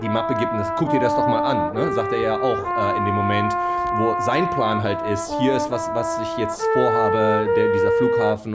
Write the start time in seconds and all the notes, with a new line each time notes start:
0.00 E4
0.85 D4
1.74 G4
2.64 F4
4.84 E4
5.28 D4
5.70 E4
6.59 A4
7.45 A#4